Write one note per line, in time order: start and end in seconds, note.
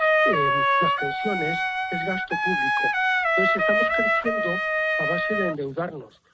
0.00 0.32 D#5
0.32 0.97 C#5
0.97 2.28 F#5
2.29 2.93 G#5
2.93 3.24 F#5
3.24 3.57 E5
3.58 3.89 D#5
3.89 4.21 E5
4.24 5.54 D#5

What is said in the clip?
eh, las pensiones, es gasto público. Entonces estamos creciendo a base de endeudarnos.